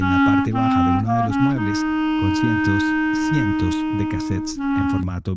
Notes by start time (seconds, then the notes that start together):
0.00 C#4
0.52 C4
1.05 A#3
1.28 C#4
1.54 D#4
4.55 C#4